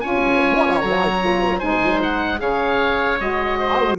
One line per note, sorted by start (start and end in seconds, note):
0.00 0.83 C#4
0.00 0.81 F4
0.00 1.58 C#5
0.00 0.79 G#5
0.80 1.62 F#3
0.80 1.20 F#4
0.80 1.59 A#5
1.20 1.59 F4
1.58 2.40 G#3
1.58 2.37 D#4
1.58 2.37 C5
1.58 1.99 G#5
2.02 2.40 F#5
2.37 3.19 C#3
2.37 3.16 G#4
2.37 3.59 C#5
2.37 3.19 F5
3.18 3.95 G#3
3.18 3.95 F#4
3.18 3.95 D#5
3.59 3.95 C5